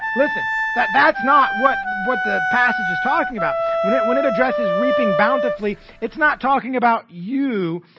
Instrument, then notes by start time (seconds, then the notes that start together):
clarinet
0.00 A5
1.13 G5
1.84 F#5
3.36 E5
4.46 D5